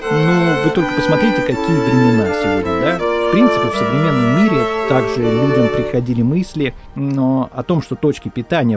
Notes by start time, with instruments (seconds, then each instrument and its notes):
0.00 bassoon A3, clarinet A4, viola C5, violin F#5
0.75 bassoon B3, clarinet D4, viola B4, violin G5
1.49 bassoon C#4, clarinet E4, viola A4, violin A5
2.25 clarinet D4, bassoon D4, violin F5
2.60 bassoon C4, clarinet E4, violin E5
2.97 bassoon A#3, clarinet F4, viola D5, violin D5
3.37 bassoon A3
3.72 bassoon G3, clarinet A#4, violin E5
4.44 bassoon A3, clarinet A4, viola C#5
4.82 clarinet G4
5.17 bassoon D3, clarinet F#4, viola A4, violin D5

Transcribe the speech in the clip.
Ну, вы только посмотрите, какие времена сегодня, да? В принципе, в современном мире также людям приходили мысли но о том, что точки питания